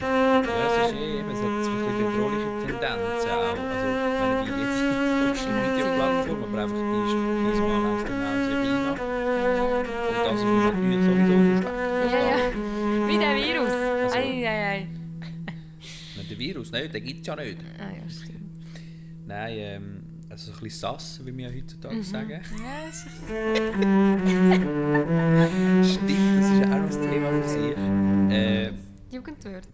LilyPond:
\new Staff \with { instrumentName = "cello" } { \time 4/4 \tempo 4 = 67 c'8 ais8 gis2 ais4 | c'4 cis'4 c'4 gis4~ | gis4 cis'4 b4 ais8 gis8 | fis4 b4 gis4 b4 |
e1~ | e1~ | e2 a8 g8 fis8 d8 | e8 fis8 g4 d4 g,4 | }